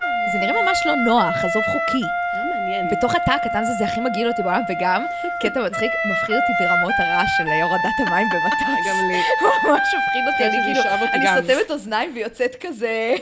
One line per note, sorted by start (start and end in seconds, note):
0.00 1.14 F5
1.17 2.00 E5
2.00 5.71 F5
5.71 6.28 E5
6.30 6.87 F5
6.88 7.45 G5
7.46 9.74 A5
9.75 11.46 G5